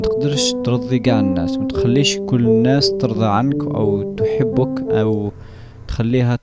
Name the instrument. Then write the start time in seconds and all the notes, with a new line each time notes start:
tuba
0.00 A3
0.34 B3
1.04 C4
1.72 G3
2.43 A3
2.78 G3
3.13 F#3
3.48 D3
3.81 G3
4.17 A3
4.52 C4
4.86 A3